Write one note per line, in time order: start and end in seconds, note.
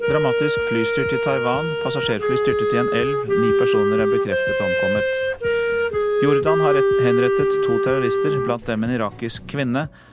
0.00 2.14 A#4
2.19 3.26 G#4
3.27 4.27 G4
4.27 5.34 C5
5.40 5.91 A#4
5.91 6.43 G#4
6.43 8.58 G4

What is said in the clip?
Dramatisk flystyrt i Taiwan. Passasjerfly styrtet i en elv. Ni personer er bekreftet omkommet. Jordan har henrettet to terrorister, blant dem en irakisk kvinne.